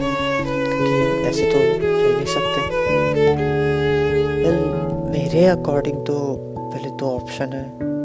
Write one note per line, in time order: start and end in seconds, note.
0.00 0.44 C#5
0.44 1.34 B4
1.35 1.79 A4
1.80 2.25 G#4
2.25 2.69 C#5
2.69 3.14 B4
3.14 3.36 A4
3.37 4.94 G#4